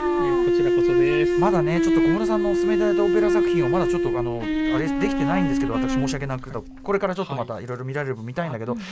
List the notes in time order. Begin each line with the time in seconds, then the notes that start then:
0.00 F4
1.74 E4
2.18 F4
4.41 D#4
4.83 C#4
5.70 C4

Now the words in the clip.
えーこちらこそです。まだね、ちょっと小室さんのお勧めいただいたオペラ作品をまだちょっとあのあれできてないんですけど、私申し訳なくこれからちょっとまたいろいろ見られれば見たいんだけど、